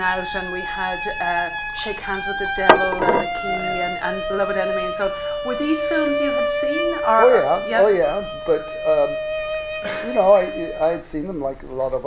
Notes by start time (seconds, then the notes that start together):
0.00 G#5
2.00 G5
3.02 F5
4.02 D#5
5.00 D5
8.01 D#5